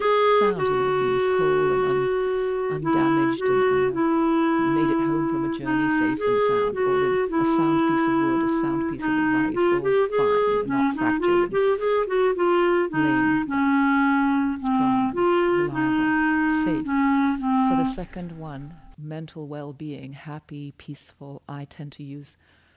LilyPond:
\new Staff \with { instrumentName = "clarinet" } { \time 4/4 \tempo 4 = 107 gis'4 fis'2.~ | fis'4 e'4 fis'4 e'4~ | e'2 dis'4 gis'4 | fis'4 e'2. |
dis'4 f'8 g'8 gis'4 cis'8 dis'8 | f'8 g'8 gis'8 fis'8 f'4 dis'4 | cis'2 c'4 f'4 | dis'2 cis'4 c'4 | }